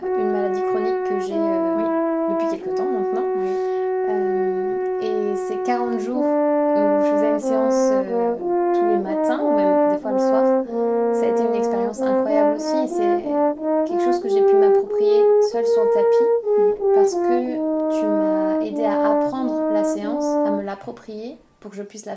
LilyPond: \new Staff \with { instrumentName = "horn" } { \time 4/4 \tempo 4 = 93 fis'2 e'2 | fis'1~ | fis'4. d'2 c'8~ | c'8 ais8 f'4 dis'8 d'4 c'8~ |
c'8 ais2 c'8 d'8 dis'8 | f'8 d'8 dis'8 f'8 g'4 gis'4 | ais'4. gis'8 g'8 f'8 dis'4~ | dis'4 d'4 dis'4 d'4 | }